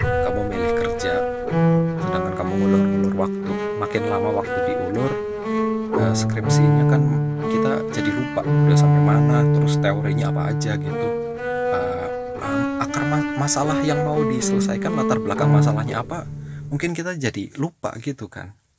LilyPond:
\new Staff \with { instrumentName = "double bass" } { \time 4/4 \tempo 4 = 121 b4 ais4 b4 e4 | fis4 g2 gis4 | ais4 b4 gis4 a4 | a,4 d2 a4 |
d'4 d2.~ | d2 ais4 b4~ | b4 cis'4 d'4. cis'8 | b8 a8 g4 a4 d4 | }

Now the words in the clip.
kamu milih kerja sedangkan kamu ngulur-ngulur waktu makin lama waktu diulur uh, skripsinya kan kita jadi lupa udah sampai mana terus teorinya apa aja gitu. Uh, um, akar ma masalah yang mau diselesaikan latar belakang masalahnya apa mungkin kita jadi lupa gitu kan.